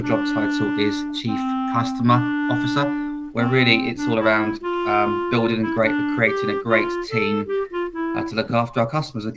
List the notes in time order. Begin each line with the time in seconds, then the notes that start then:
0.00 D4
1.24 C4
2.06 D4
3.35 C4
3.94 D4
4.17 E4
4.60 F4
5.59 E4
5.81 D4
6.23 G4
6.66 F4
7.08 A4
7.46 G4
7.70 F4
7.91 E4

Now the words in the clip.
job title is Chief Customer Officer, where really it's all around um, building and great, creating a great team uh, to look after our customers and